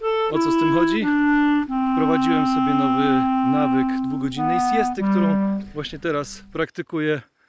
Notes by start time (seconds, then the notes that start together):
0.00 A4
0.32 E4
1.00 D4
1.67 C4
4.34 B3
4.96 G3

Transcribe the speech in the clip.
o co z tym chodzi. Wprowadziłem sobie nowy nawyk dwugodzinnej siesty, którą właśnie teraz praktykuję.